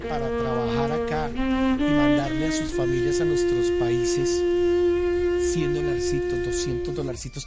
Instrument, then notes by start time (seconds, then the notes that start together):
viola
0.03 A#3
1.35 C4
1.78 D4
2.24 D#4
2.71 F4